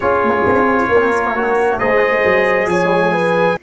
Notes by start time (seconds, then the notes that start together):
0.00 C#4 F4 G#4 C#5
0.46 C4
0.88 A#3 A#4
1.35 F#4
1.78 G#3 G#4 C5 D#5
2.24 F#3
2.66 F3 C#5 G#5
3.12 B4